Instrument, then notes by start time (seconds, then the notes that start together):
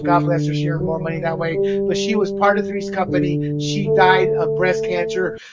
tuba
0.00 D3
0.79 F#3
1.51 G3
3.08 D3
3.84 A3